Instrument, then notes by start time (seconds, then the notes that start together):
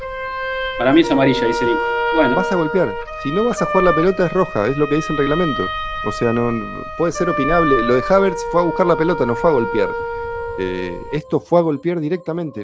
oboe
0.00 C5
1.02 A#4
3.06 D#5
3.56 D5
4.06 D#5
7.14 D5
8.13 A#4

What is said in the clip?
Para mí es amarilla, dice Nico. Bueno. Vas a golpear. Si no vas a jugar la pelota es roja, es lo que dice el reglamento. O sea, no puede ser opinable. Lo de Havertz fue a buscar la pelota, no fue a golpear. Eh, esto fue a golpear directamente.